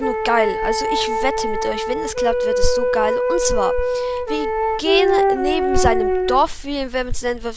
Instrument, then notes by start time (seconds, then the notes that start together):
flute
0.00 A4
2.14 B4
4.26 A4
4.84 G4
5.35 F#4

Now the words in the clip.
nur geil. Also ich wette mit euch, wenn es klappt, wird es so geil. Und zwar, wir gehen neben seinem Dorf, wie man es nennen